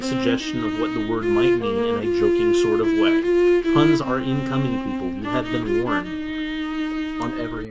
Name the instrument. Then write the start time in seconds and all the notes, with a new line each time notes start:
viola
0.00 C4
0.40 D#4
1.22 F4
1.60 A#3
2.02 F4
2.83 E4
3.22 F4
3.64 E4
4.00 C4
5.23 D4
5.44 D#4
5.66 F4
5.86 D4
6.04 D#4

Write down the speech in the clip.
suggestion of what the word might mean in a joking sort of way. Puns are incoming, people. You have been warned. On every